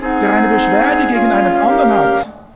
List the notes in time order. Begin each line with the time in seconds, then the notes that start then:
0.00 C4 D#4 G#4 F#5
1.11 C#4 F4 F5
1.66 G4 A#4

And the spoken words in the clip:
der eine Beschwerde gegen einen anderen hat,